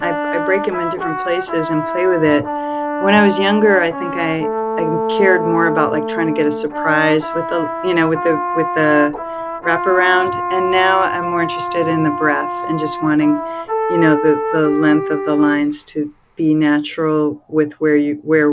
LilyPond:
\new Staff \with { instrumentName = "trombone" } { \time 4/4 \tempo 4 = 123 d'4. e'8 fis'4 e'4~ | e'4 d'2. | cis'4 a2.~ | a4.~ a16 d'4 e'4~ e'16~ |
e'8. f'2 e'4 f'16~ | f'1~ | f'2. e'4 | a'2 g'2 | }